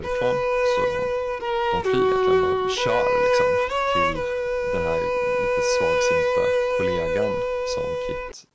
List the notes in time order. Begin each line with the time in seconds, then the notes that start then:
0.03 B4
1.40 A#4
1.84 F#4
2.77 B4
3.69 C#5
4.14 B4